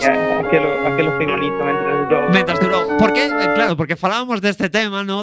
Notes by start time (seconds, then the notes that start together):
0.00 C4 D#4 G#4 D#5
0.42 C#4 F5
0.83 C#3
1.25 F#3 A#4 C#5
1.69 F#4
2.07 B3 B4 D5
2.46 C#4 E4 A4 E5
2.87 D4 F#5
3.28 A4 D5 F5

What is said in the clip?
Sí, aquelo, aquelo foi bonito mentre durou. Mentre durou. Por qué? Eh, claro, porque falábamos deste tema, ¿no?